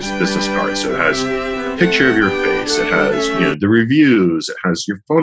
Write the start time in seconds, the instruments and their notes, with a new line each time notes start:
0.00 cello G3, viola D4, violin B4 G5
0.87 cello C3, viola C4, violin G4 E5
1.33 cello C4
1.55 cello B3
1.76 cello A3, violin A4 F#5
2.21 cello B3, viola D4, violin G4 G5
2.66 cello A3, violin A4 F#5
2.91 cello G3
3.11 cello A3, viola C#4, violin E5
3.34 violin G4